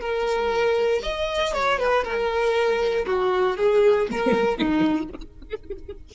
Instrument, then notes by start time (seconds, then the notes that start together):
violin
0.00 A#4
1.02 D#5
1.53 C#5
1.79 B4
2.04 A#4
3.06 F#4
3.56 G#4
4.11 A#4
4.58 D#4